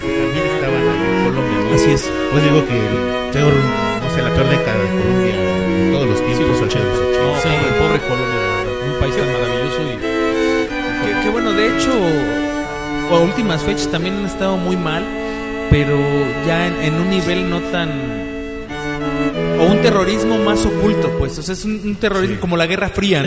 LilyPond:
<<
  \new Staff \with { instrumentName = "violin" } { \time 4/4 \tempo 4 = 90 cis''4 gis'8 ais'8 b'4 cis''4 | dis''4 e''4 dis''4 cis''4~ | cis''4 b'4 dis''4 f''4 | fis''4 dis''2 e''8 fis''8 |
g''4 e''4 fis''2~ | fis''4 e''2.~ | e''1 | fis''8 e''8 d''4 cis''4 b'4 | }
  \new Staff \with { instrumentName = "violin" } { \time 4/4 gis'8 fis'8 e'4 dis'8 gis'8 fis'4~ | fis'4 gis'8 ais'8 b'2 | ais'4 fis'4 b'2 | cis''4 b'2 a'4 |
b'4 a'2.~ | a'1~ | a'1~ | a'4 gis'4 e'2 | }
  \new Staff \with { instrumentName = "viola" } { \time 4/4 e'8 dis'8 cis'4 b8 e'8 dis'8 cis'8 | b2 gis'4 fis'4~ | fis'8 e'8 dis'4 fis'4 gis'4 | fis'2. e'4 |
d'4 e'4 d'2~ | d'4 cis'2.~ | cis'1 | d'8 cis'8 b4 a4 gis4 | }
  \new Staff \with { instrumentName = "cello" } { \time 4/4 cis8 dis8 e8 fis8 gis4 ais4 | b4 gis4 e4 fis4 | fis,4 b,4 b4 ais8 gis8 | ais4 b2 c'4 |
b4 cis'4 d'4 d4~ | d4 a2.~ | a1 | d4 e4 a,4 e4 | }
>>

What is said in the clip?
que también estaban ahí en Colombia, ¿no? Así es. Pues digo que el peor, no sé, la peor década de Colombia en todos los tiempos Sí, los ha sido 80. los 80. No, Sí. pobre, pobre Colombia, de verdad. Un país tan maravilloso y... Que, que bueno, de hecho, a, a últimas fechas también han estado muy mal, pero ya en, en un nivel no tan... O un terrorismo más oculto, pues. O sea, es un, un terrorismo como la Guerra Fría, ¿no?